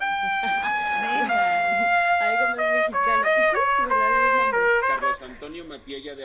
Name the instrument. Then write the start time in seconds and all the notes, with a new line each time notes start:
trumpet
0.00 G5
0.63 G#5
1.28 F5
2.57 D#5
2.92 C#5
3.23 D#5
3.54 C#5
3.89 C5
4.52 A#4
4.82 C5
5.01 C#5